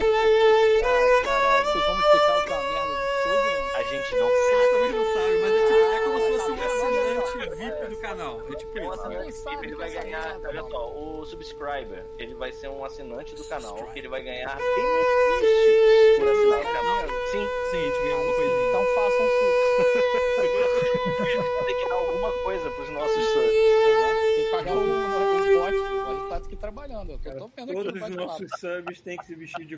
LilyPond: \new Staff \with { instrumentName = "violin" } { \time 4/4 \tempo 4 = 73 a'4 b'8 cis''8 d''4 cis''4~ | cis''4 b'4 a'2 | b'4 a'2.~ | a'1~ |
a'4.~ a'16 b'4 a'4 gis'16~ | gis'16 ais'8 b'2.~ b'16~ | b'1 | a'2 g'2 | }